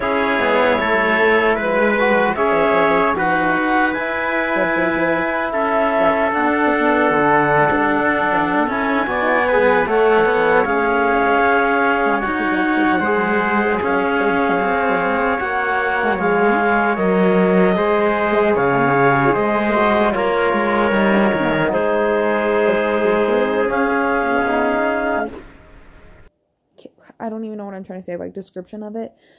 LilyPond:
<<
  \new Staff \with { instrumentName = "clarinet" } { \time 4/4 \tempo 4 = 76 cis''2 b'4 e''4 | fis''4 gis''2 e''4 | fis''2. gis''4~ | gis''8 fis''4 f''2 fis''8~ |
fis''4. f''2 fis''8~ | fis''8 f''4 dis''2 f''8~ | f''8 dis''4 cis''2 c''8~ | c''2 f''2 | }
  \new Staff \with { instrumentName = "trumpet" } { \time 4/4 gis'4 a'4 b'4 cis''4 | b'2. a'4~ | a'2.~ a'8 d''8 | b'8 cis''2.~ cis''8~ |
cis''8 c''4 cis''2~ cis''8~ | cis''2~ cis''8 c''4 cis''8~ | cis''8 c''4 ais'2 gis'8~ | gis'1 | }
  \new Staff \with { instrumentName = "trombone" } { \time 4/4 e'2~ e'8 fis'8 gis'4 | fis'4 e'2. | d'2. e'8 fis'8 | gis'8 a'4 gis'2 fis'8~ |
fis'8 gis'2. fis'8~ | fis'8 gis'4 ais'4 gis'4.~ | gis'4 fis'8 f'4 dis'4.~ | dis'2 cis'4 dis'4 | }
  \new Staff \with { instrumentName = "cello" } { \time 4/4 cis'8 b8 a4 gis4 cis'4 | dis'4 e'2 cis'4 | d'4 d8. d'4~ d'16 cis'8 b8~ | b8 a8 b8 cis'2 dis'8~ |
dis'8 gis4 cis'4 c'4 ais8~ | ais8 gis4 fis4 gis4 cis8~ | cis8 gis4 ais8 gis8 g8 dis8 gis8~ | gis2 cis'2 | }
>>